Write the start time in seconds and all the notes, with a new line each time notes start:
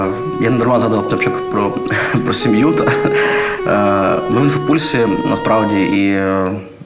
0.00 F#4
2.39 G#4
3.58 F#4
4.79 A#4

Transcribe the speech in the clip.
Я не дарма згадував на початку про, про сім'ю. Та. Е, Ми в інфопульсі насправді і е,